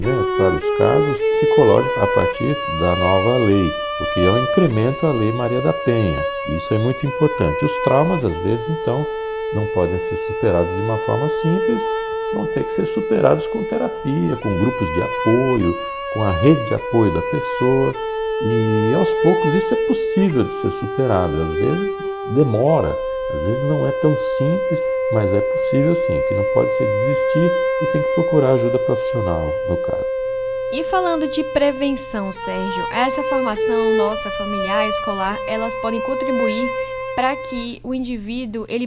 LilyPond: \new Staff \with { instrumentName = "violin" } { \time 4/4 \tempo 4 = 51 fis'8 gis'8 a'8 b'8 cis''4 d''4 | cis''2 b'4 a'4~ | a'1~ | a'16 b'4 cis''4 b'4 a'8.~ |
a'4~ a'16 g'2 c''8.~ | c''1~ | c''2.~ c''8 ais'8 | c''8 a'8 d''4 c''2 | }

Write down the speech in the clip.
né, para os casos psicológicos, a partir da nova lei, o que é um incremento à Lei Maria da Penha. Isso é muito importante. Os traumas, às vezes, então, não podem ser superados de uma forma simples, vão ter que ser superados com terapia, com grupos de apoio, com a rede de apoio da pessoa. E aos poucos isso é possível de ser superado. Às vezes demora, às vezes não é tão simples, mas é possível sim. Que não pode ser desistir e tem que procurar ajuda profissional, no caso. E falando de prevenção, Sérgio, essa formação nossa familiar, escolar, elas podem contribuir para que o indivíduo ele